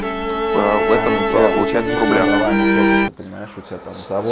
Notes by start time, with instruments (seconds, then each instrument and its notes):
0.00 cello A3, viola C#4, violin A4 E5
1.85 cello D4, viola D4, violin F#5
2.44 cello G3, viola E4, violin A#4 G5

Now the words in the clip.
Э, это ну, тебя, получается в рублях. дровами топится, понимаешь, у тебя там завод.